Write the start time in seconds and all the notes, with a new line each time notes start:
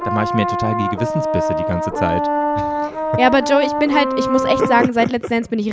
0.00 F4
0.95 D#4
1.94 D4
2.91 D#4
3.38 D4
3.88 C4